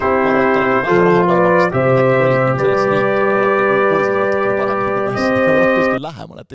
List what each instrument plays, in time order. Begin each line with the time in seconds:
0.00 tuba C4, trombone E4, horn G4, trumpet C5
0.86 tuba F3, trombone F4, horn A4
1.26 horn B4, trumpet D5
1.71 tuba C3, trombone G4, horn C5, trumpet E5
2.57 tuba G3, horn B4, trumpet D5
5.13 tuba C4, horn C5, trumpet D#5